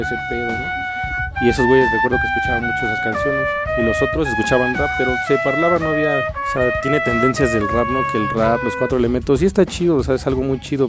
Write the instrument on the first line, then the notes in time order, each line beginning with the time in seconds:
trumpet
0.00 F#5
1.34 G5
1.57 A5
2.10 G5
2.61 F#5
3.13 D5
3.66 D#5
4.23 G#5
4.74 F#5
5.26 E5
5.80 D#5
6.34 C#5
6.56 D#5
6.81 E5
7.35 D#5
7.60 C#5
8.42 B4